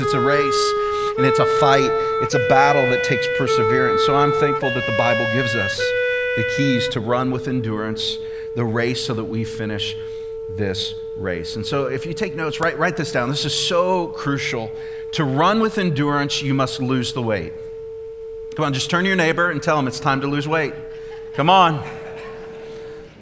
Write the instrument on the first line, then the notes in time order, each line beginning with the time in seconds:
clarinet
0.00 G#4
1.15 A4
2.31 B4
3.46 A4
4.61 C#5
5.77 B4
6.93 A4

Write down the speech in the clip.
it's a race and it's a fight. It's a battle that takes perseverance. So, I'm thankful that the Bible gives us the keys to run with endurance the race so that we finish this race. And so, if you take notes, write, write this down. This is so crucial. To run with endurance, you must lose the weight. Come on, just turn to your neighbor and tell him it's time to lose weight. Come on.